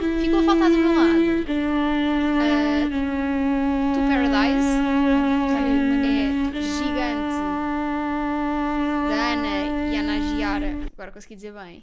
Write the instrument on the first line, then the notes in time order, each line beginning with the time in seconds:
viola
0.00 E4
1.47 D4
2.90 C#4
6.53 D4